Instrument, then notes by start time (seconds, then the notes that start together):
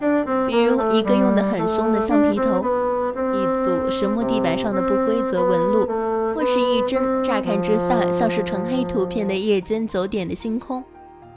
bassoon
0.00 D4
0.26 C4
0.51 A#3
0.76 A3
1.04 G3
1.57 A3
2.08 D4
2.36 C4
2.61 B3
3.14 C4
4.18 C3
4.71 C4
5.34 B3
5.86 A3
6.37 B3
6.93 C4
7.43 F3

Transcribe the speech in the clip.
比如一个用的很凶的橡皮头，一组实木地板上的不规则纹路。或是一帧乍看之下像是纯黑图片的夜间九点的星空，